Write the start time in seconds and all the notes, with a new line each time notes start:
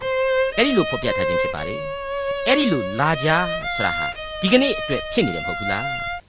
0.01 C5
0.52 D#5
1.03 C5
1.56 C#5
3.11 D#5
3.62 F5
4.15 D#5
5.20 F5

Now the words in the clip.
အဲ့ဒီလိုဖော်ပြထားခြင်းဖြစ်ပါတယ်အဲ့ဒီလိုလာကြဆိုတာဟာဒီကနေ့အတွက်ဖြစ်နေတယ်မဟုတ်ဘူးလား